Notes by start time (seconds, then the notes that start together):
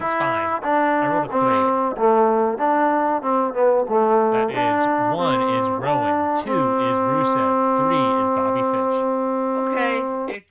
0.00 E4
0.62 D4
1.31 C4
1.96 A3
2.58 D4
3.22 C4
3.53 B3
3.89 A3
4.54 D4
5.17 C4
5.84 D4
6.45 C4